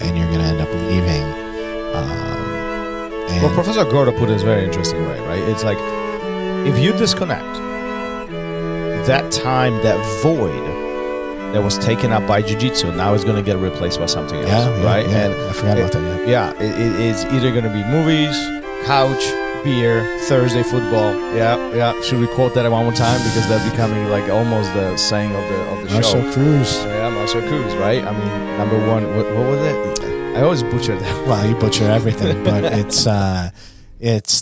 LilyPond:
<<
  \new Staff \with { instrumentName = "violin" } { \time 4/4 \tempo 4 = 58 cis''4. d''8 e''4 cis''4 | b'4 cis''4 d''4 e''4 | d''4 cis''4 b'4 e''4~ | e''4 d''2. |
e''4 f''4 g''4 a''4~ | a''4 ais''4 g''4 gis''4~ | gis''4 f''2 dis''8 cis''8 | c''4 ais'2 gis'4 | }
  \new Staff \with { instrumentName = "violin" } { \time 4/4 a'2 b'4 a'16 b'16 a'8~ | a'8 gis'8 a'2 b'4 | gis'4 a'4 fis'4 b'4 | a'8 g'8 fis'2 a'4~ |
a'2 c''2 | d''2 ais'4 gis'8 ais'8 | c''4 gis'4 cis''8 c''8 ais'4 | gis'2 g'4 dis'4 | }
  \new Staff \with { instrumentName = "viola" } { \time 4/4 e'1~ | e'2 fis'4 b4 | e'2 d'2 | cis'4 a2 fis'4 |
e'4 d'4 g'4 f'4~ | f'2 dis'2~ | dis'4 cis'8 dis'8 f'4 dis'4~ | dis'4 f'4 dis'8 cis'8 c'4 | }
  \new Staff \with { instrumentName = "cello" } { \time 4/4 a,4 a4 gis4 a4 | e4 a8 gis8 fis4 gis4 | e4 a2 g4 | a4 d2 d'4 |
cis'4 d'4 e'4 f'8 e'8 | d'8 c'8 ais4 dis'8 cis'8 c'8 ais8 | gis4 cis'8 c'8 ais8 gis8 g4 | gis4 cis4 dis4 gis,4 | }
>>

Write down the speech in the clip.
and you're going to end up leaving. Um, and well, Professor Gordo put it in a very interesting way, right? It's like if you disconnect that time, that void that was taken up by jiu-jitsu, now it's going to get replaced by something else, yeah, yeah, right? yeah. And I forgot about that. Yeah, yeah, it, it- it's either going to be movies, couch, beer, Thursday football. Yeah, yeah. Should we quote that one more time because that's becoming like almost the saying of the of the Marcel show. Cruz. Oh, yeah, Marcel Cruz, right? I mean, number one. What what was it? I always butcher that. Well, you butcher everything, but it's uh, it's